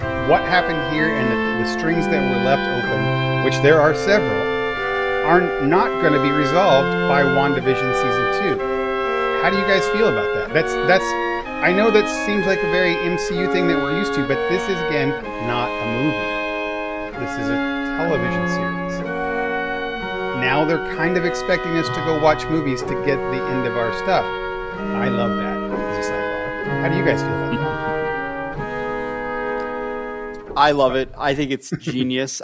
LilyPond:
<<
  \new Staff \with { instrumentName = "oboe" } { \time 4/4 \tempo 4 = 63 c''2 g''2 | f''2 e''4 f''4 | g''4 e''4 f''4 fis''8 ais''8 | gis''2 f''4 fis''4 |
gis''2 f''4 cis''4 | fis''2 dis''2 | cis''2 dis''4 b'4 | ais'2 gis'2 | }
  \new Staff \with { instrumentName = "oboe" } { \time 4/4 g'4 a'4 b'4 c''4 | d''2 c''2 | d''4 c''2 cis''4 | dis''8. cis''16 c''4 cis''2 |
c''2 gis'2 | fis'4 ais'4 b'2 | ais'2. gis'4~ | gis'4 g'4 dis'2 | }
  \new Staff \with { instrumentName = "horn" } { \time 4/4 e'4. f'4. e'4 | a'4 g'2 a'4 | g'2 gis'4 fis'8 f'8 | dis'4 gis'2 ais'4 |
dis'2 cis'2~ | cis'4 fis'2.~ | fis'2 dis'2 | e'4 dis'8 cis'8 b2 | }
  \new Staff \with { instrumentName = "double bass" } { \time 4/4 c'8 b8 a4 g4 c4 | c'4 b4 c'4 f4 | b4 c'8 ais8 gis4 ais4 | c'4 gis4 cis'4 ais4 |
gis2 cis'4 f4 | ais4 fis4 b4 b,4 | fis2 g4 gis4 | cis4 dis4 gis2 | }
>>